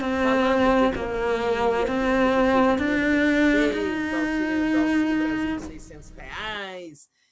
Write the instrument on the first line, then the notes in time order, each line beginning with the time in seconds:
cello
0.00 C4
0.95 A#3
1.87 C4
2.78 D4
3.73 D#4